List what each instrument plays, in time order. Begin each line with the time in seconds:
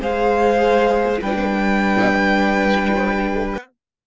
0.00 cello G#3, viola G#4, violin C5 F5
1.21 cello G3, viola D4, violin B4 G5